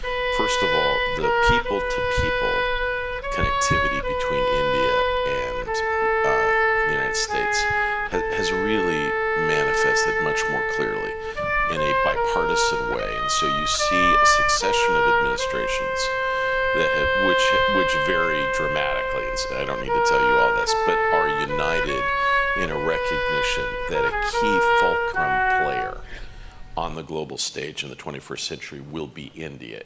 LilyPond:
\new Staff \with { instrumentName = "oboe" } { \time 4/4 \tempo 4 = 74 b'4. ais'8 b'2 | cis''4 b'2 a'4~ | a'4 gis'4 a'2~ | a'2 d''8 c''8 ais'4 |
dis''4 d''4 ais'4 c''4~ | c''1~ | c''8 ais'4 a'4 b'8 cis''4 | b'4. ais'16 gis'16 ais'4 fis'4 | }